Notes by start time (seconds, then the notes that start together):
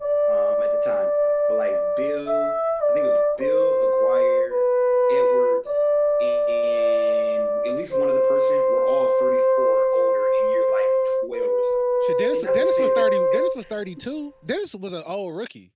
0.00 D5
2.26 E5
2.81 D5
3.39 C5
4.49 B4
5.65 D5
7.90 C5
11.32 B4
12.45 C5